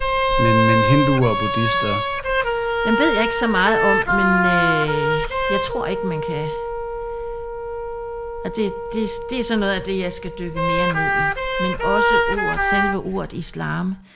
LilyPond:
\new Staff \with { instrumentName = "oboe" } { \time 4/4 \tempo 4 = 148 c''2. cis''4~ | cis''4. c''8 ais'2~ | ais'4 a'4 f'2 | ais'4 c''4 ais'2~ |
ais'1~ | ais'1~ | ais'2 c''4 g'4 | c''4 ais'4. gis'8 g'4 | }